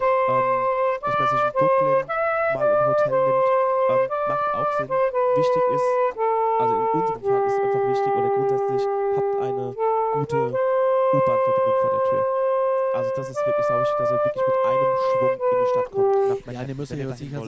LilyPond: \new Staff \with { instrumentName = "saxophone" } { \time 4/4 \tempo 4 = 117 c''2 d''4 c''4 | e''4 d''4 c''2 | d''4. c''8 b'2 | a'2 g'2~ |
g'2. a'4 | ais'8 c''2.~ c''8~ | c''2 d''2 | c''2 b'4 g'4 | }